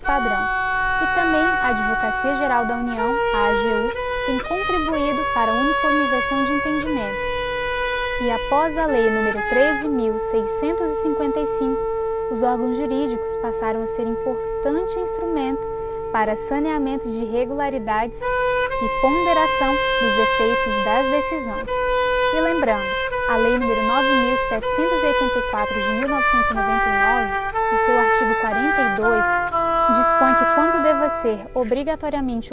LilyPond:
\new Staff \with { instrumentName = "oboe" } { \time 4/4 \tempo 4 = 61 fis'2. ais'4 | b'8 dis''8 cis''2 b'4~ | b'4 a'8 gis'8 a'2~ | a'1~ |
a'2~ a'8 b'8 c''4~ | c''2 b'4 c''8 b'8 | c''4 b'4 c''8 d''8 g'4 | a'4 g'8 f'8 e'2 | }